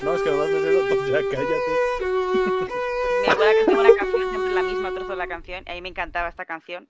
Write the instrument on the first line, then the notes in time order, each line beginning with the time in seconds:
violin
0.00 G4
1.35 B4
2.00 F#4
2.70 B4
3.36 A4
3.68 G4
4.01 F#4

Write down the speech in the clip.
No, es que nomás me dice eso, entonces ya cállate. Pues mi abuela cantaba una canción, siempre la misma trozo de la canción, y a mí me encantaba esta canción.